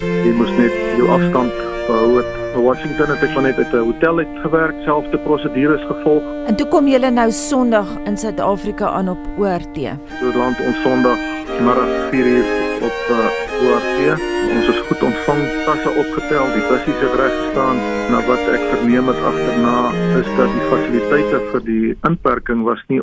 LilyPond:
<<
  \new Staff \with { instrumentName = "violin" } { \time 4/4 \tempo 4 = 89 c''2 d''2 | g''2 f''2~ | f''1~ | f''2. g''4~ |
g''4 dis''4 gis''4 g''4 | gis''4 ais''8 gis''8 fis''2 | f''4 dis''4 f''2 | dis''2 cis''4 c''4 | }
  \new Staff \with { instrumentName = "violin" } { \time 4/4 a'8 ais'8 c''4. ais'4.~ | ais'1~ | ais'1~ | ais'1~ |
ais'4 g'4 gis'4 cis''4 | dis''4 ais'2.~ | ais'8 gis'8 fis'4 b'4 ais'8 gis'8 | g'4. gis'8 ais'8 g'8 gis'4 | }
  \new Staff \with { instrumentName = "viola" } { \time 4/4 f'1 | dis'2 d'2~ | d'1~ | d'2. dis'4~ |
dis'4 ais4 dis'4 ais'4 | gis'8 fis'8 f'4 dis'2 | d'4 dis'2 d'4 | ais2 dis'2 | }
  \new Staff \with { instrumentName = "cello" } { \time 4/4 f8 g8 a8 f8 ais4 ais,4 | dis2 ais2~ | ais1~ | ais2. dis'4~ |
dis'4 cis'4 c'4 ais4 | c'4 d'4 dis'2 | ais4 b8 ais8 gis4 ais4 | dis4. f8 g8 dis8 gis4 | }
>>